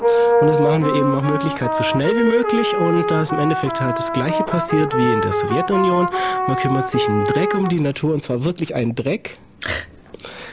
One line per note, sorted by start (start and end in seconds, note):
0.00 0.80 A#3
0.80 1.19 C4
1.19 1.60 C#4
1.61 2.02 D#4
2.03 2.43 A#4
2.43 3.25 G#4
3.28 3.65 F#4
3.65 4.27 E4
4.27 4.47 D#4
4.49 4.68 E4
4.68 4.89 G#4
4.90 5.29 A4
5.29 5.49 G#4
5.49 5.69 F#4
5.71 6.11 F4
6.11 6.92 F#4
6.92 7.62 G#4
7.62 7.73 F#4